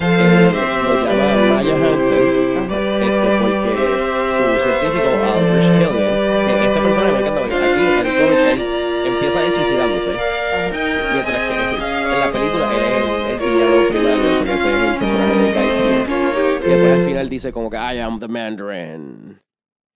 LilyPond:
<<
  \new Staff \with { instrumentName = "violin" } { \time 4/4 \tempo 4 = 112 f''4 e''4 d''4 c''4~ | c''4 d''2 e''4~ | e''2 d''2~ | d''2 f''4 g''8 a''8 |
ais''2. f''4 | g''4 gis''8 g''8 f''4 dis''4~ | dis''4 cis''4 dis''4 f''4 | dis''2 cis''4 c''4 | }
  \new Staff \with { instrumentName = "violin" } { \time 4/4 c''2 b'4 g'4~ | g'4 b'2 c''4~ | c''2. b'4~ | b'2 c''8 b'8 c''4 |
d''1 | dis''2~ dis''8 cis''8 c''4~ | c''4 ais'4 gis'8 fis'8 f'4 | ais'4 c''4 f'8 g'8 a'4 | }
  \new Staff \with { instrumentName = "viola" } { \time 4/4 a'4 g'4. f'8 e'4~ | e'4 g'2.~ | g'4 a'2 g'4~ | g'2 f'4 dis'4 |
f'2. ais'4~ | ais'4 gis'2.~ | gis'4 f'4 dis'4 cis'4~ | cis'4 c'4 cis'8 dis'8 f'4 | }
  \new Staff \with { instrumentName = "cello" } { \time 4/4 f4 c'4 g4 c4~ | c4 g2 c'4~ | c'8 b8 a8 g8 f4 g4~ | g2 d'4 c'4 |
ais1 | dis'8 cis'8 c'4 cis'4 gis4~ | gis4 ais4 c'4 cis'4 | g4 a4 ais4 f4 | }
>>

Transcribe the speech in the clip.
eh, lo llama Maya Hansen, Ajá. este, porque su científico Aldrich Killian, que ese personaje me encanta porque aquí en el cómic él empieza él suicidándose, Ajá. mientras que en, en la película él es el, el villano primario, porque ese es el personaje de Guy Pearce. Que después al final dice como que I am the Mandarin.